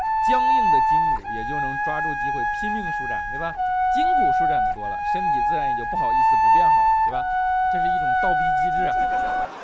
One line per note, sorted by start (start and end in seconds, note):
0.00 1.18 A5
1.24 3.55 G#5
3.55 4.72 F#5
4.75 5.93 G#5
5.93 7.10 A5
7.10 9.45 F#5